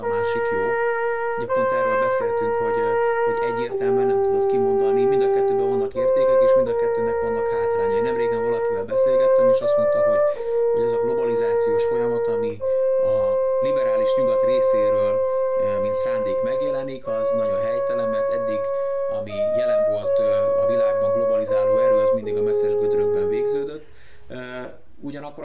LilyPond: \new Staff \with { instrumentName = "horn" } { \time 4/4 \tempo 4 = 81 ais'2 c''4 ais'4~ | ais'4 g'2. | c''4 ais'2. | c''4 d''4 ais'2~ |
ais'4 c''2.~ | c''2. cis''4~ | cis''2 dis''4 cis''4~ | cis''4 c''4 gis'2 | }